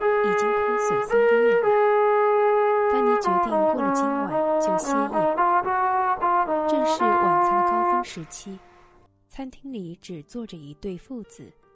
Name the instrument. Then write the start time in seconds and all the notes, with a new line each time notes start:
trombone
0.00 G#4
1.09 A#4
1.63 G#4
3.23 F4
3.50 D#4
3.76 C#4
4.29 D#4
4.83 C#4
5.13 D#4
5.36 F4
5.64 F#4
6.21 F4
6.47 D#4
6.99 F4